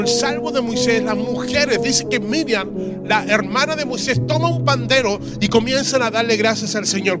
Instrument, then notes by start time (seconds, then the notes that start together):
tuba
0.00 A#3
0.72 B3
1.73 A#3
2.04 G#3
2.72 F#3
4.13 B2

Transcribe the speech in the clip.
el salmo de Moisés. Las mujeres, dice que Miriam, la hermana de Moisés, toma un pandero y comienzan a darle gracias al Señor.